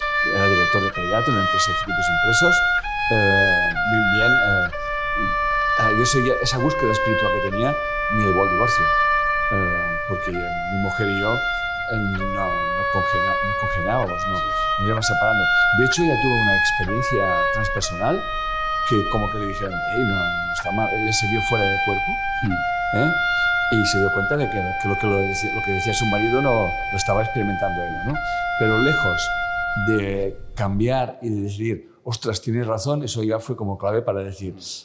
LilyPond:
\new Staff \with { instrumentName = "oboe" } { \time 4/4 \tempo 4 = 64 d''4 dis''4 f''4 gis''4 | f''4 d''2 c''4 | d''2. f''4~ | f''4 cis''2 dis''4 |
f''4 gis''4 cis''4 dis''4~ | dis''4 f''4 g''2 | f''2 g''2~ | g''2 f''2 | }